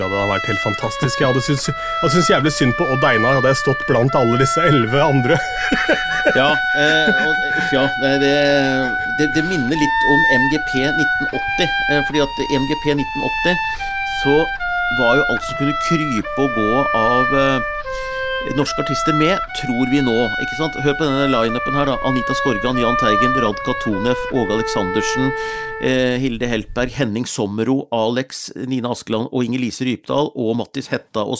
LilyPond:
\new Staff \with { instrumentName = "oboe" } { \time 4/4 \tempo 4 = 74 e''4 cis''4 e''4 d''4~ | d''4 e''4 fis''2~ | fis''1 | a''4 fis''4 g''4 ais''4 |
a''4 g''4 f''4 e''4 | d''2 c''4 e''4 | fis''2 e''8 d''8 cis''4 | d''4 cis''8 b'8 a'2 | }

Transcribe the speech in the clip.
Da. Det har vært helt fantastisk. Jeg hadde syntes jævlig synd på Odd Einar, hadde jeg stått blant alle disse elleve andre. ja, eh, og, ja det, det, det, minner litt om MGP 1980. Eh, fordi at MGP 1980 så var jo alt som kunne krype og gå av eh, norske artister med, tror vi nå. ikke sant? Hør på denne lineupen her, da. Anita Skorgan, Jahn Teigen, Radka Tonev, Åge Aleksandersen, eh, Hilde Heltberg, Henning Sommero, Alex, Nina Askeland og Inger-Lise Rypdal og Mattis Hetta og